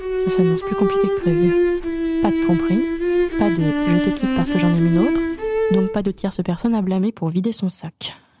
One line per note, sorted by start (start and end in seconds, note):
0.00 0.59 F#4
0.60 1.20 G4
1.21 1.80 F4
1.83 3.00 E4
3.00 3.29 F4
3.31 3.59 E4
3.59 4.18 D4
4.19 4.47 C4
4.47 4.76 D4
4.78 5.37 E4
5.38 5.97 A4